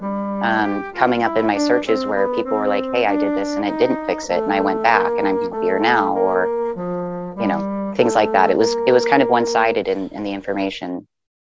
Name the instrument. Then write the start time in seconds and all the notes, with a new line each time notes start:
bassoon
0.00 G3
0.63 G4
0.93 F4
1.22 E4
1.53 D4
1.86 C4
2.14 B3
2.44 C4
3.05 D4
3.65 D#4
4.28 A3
4.92 A#3
5.50 A3
6.13 A#3
6.75 F3
7.35 G3
7.97 A3
8.57 A#3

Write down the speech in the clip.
um, coming up in my searches where people were like hey i did this and it didn't fix it and i went back and i'm happier now or you know things like that. It was it was kind of one-sided in, in the information.